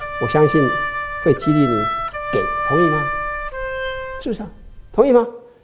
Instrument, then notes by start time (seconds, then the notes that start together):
oboe
0.00 D5
1.41 E5
2.12 D5
3.52 C5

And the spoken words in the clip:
我相信会激励你给，同意吗？是不是啊？同意吗？